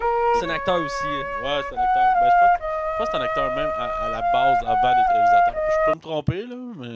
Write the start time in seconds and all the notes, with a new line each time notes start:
0.00 A#4
0.43 C#5
1.74 F#5
2.14 F5
2.59 D#5
4.19 F5
4.64 F#5
5.07 F5
5.53 D#5